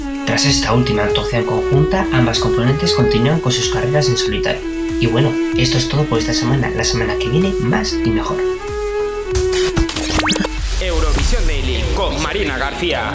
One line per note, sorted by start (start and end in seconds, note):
0.00 0.66 C#4
0.68 1.32 G#4
1.32 1.98 F#4
1.99 2.32 E4
2.33 2.63 F#4
2.63 3.29 G#4
3.29 4.61 F#4
4.62 5.94 E4
5.94 6.60 D#4
6.62 7.90 F#4
7.90 8.23 E4
8.24 8.57 F#4
8.59 9.25 G#4
9.25 9.74 F#4
9.74 9.90 E4
9.92 10.58 D#4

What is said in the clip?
Tras esta última actuación conjunta, ambas componentes continúan con sus carreras en solitario. Y bueno, esto es todo por esta semana. La semana que viene, más y mejor. Eurovisión Daily con Marina García.